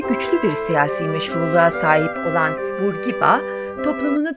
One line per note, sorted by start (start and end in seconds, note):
0.00 0.23 C4
0.00 0.87 E4
0.00 0.44 G4
0.00 0.83 C5
0.23 0.41 B3
0.41 0.83 A3
0.41 0.66 A4
0.66 1.06 C5
0.83 1.26 G3
0.83 4.17 G4
0.83 1.28 D5
1.06 1.28 B4
1.27 1.70 C4
1.27 1.71 C5
1.27 1.72 E5
1.71 2.14 B3
1.71 2.14 D5
1.71 2.14 F5
2.14 2.56 C4
2.14 2.89 C5
2.14 2.56 E5
2.56 3.74 G3
2.56 3.74 D5
2.92 3.76 B4
3.76 4.17 C4
3.76 3.96 C5
3.76 4.17 E5
3.96 4.17 B4